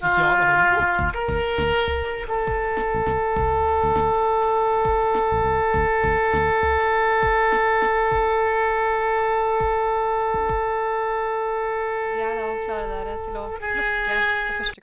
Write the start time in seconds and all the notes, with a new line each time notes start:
0.00 F4
1.13 A#4
2.27 A4
13.60 G#4